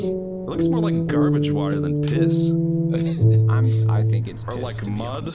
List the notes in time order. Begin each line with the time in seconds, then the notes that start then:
0.00 F#3
0.55 E3
1.09 D3
2.12 E3
3.20 A2